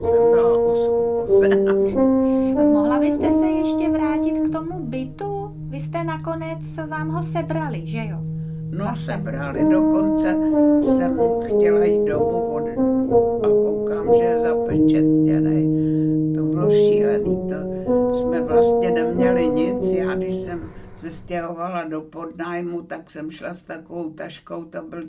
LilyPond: \new Staff \with { instrumentName = "tuba" } { \time 4/4 \tempo 4 = 94 ais2 g4 c'4 | d'4 dis'2 dis4~ | dis1~ | dis2. dis'4~ |
dis'8 d'8 c'8 ais8 gis4 ais4 | c'8 ais8 gis4 ais4 dis4~ | dis2 gis4 fis4 | b4 ais4 b4 fis4 | }